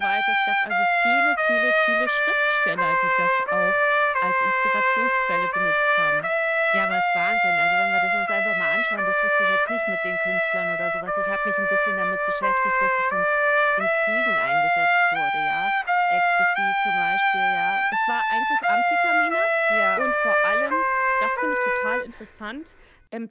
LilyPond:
\new Staff \with { instrumentName = "trumpet" } { \time 4/4 \tempo 4 = 87 g''4 f''4 dis''4 d''4 | c''4 d''4 c''2 | d''4 e''4 f''2 | e''4 d''4 e''2 |
d''2 c''4 d''4 | e''4 f''4 g''4 f''4 | g''2 a''4 f''4 | e''4 d''4 c''4 b'4 | }